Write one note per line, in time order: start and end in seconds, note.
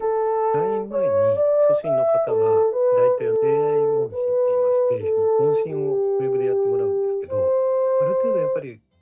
0.00 0.88 A4
0.90 1.36 C#5
1.36 1.81 D5
1.83 2.27 E5
2.27 2.72 A4
2.72 3.17 B4
3.18 4.08 A4
4.11 5.00 B4
5.00 5.68 A4
5.69 7.28 G4
7.28 8.62 C5